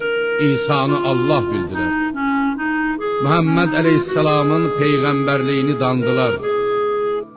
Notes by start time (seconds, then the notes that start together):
0.00 A#4
0.85 F4
1.71 D#4
2.13 C#4
2.55 D#4
2.97 G#4
3.43 C#4
3.63 D#4
3.83 F4
4.05 F#4
4.25 G#4
5.98 A#4
6.39 G#4